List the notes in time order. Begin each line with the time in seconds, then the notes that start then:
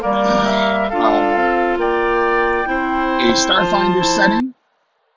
0.00 G3 A#3 A#4 D5
0.44 E5
0.89 D4 F4 A4 F5
1.35 C4
1.76 A#3 D5 G5
2.65 C4 E4 C5
3.55 F3 F4 A5
3.98 E4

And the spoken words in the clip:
uh, a Starfinder setting